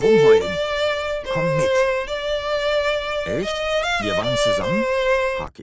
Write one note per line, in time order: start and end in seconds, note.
0.01 0.40 A4
0.40 1.23 D5
1.25 2.07 C5
2.07 3.41 D5
3.42 3.83 D#5
3.83 4.01 F5
4.01 4.22 D#5
4.23 4.61 D5
4.61 5.44 C5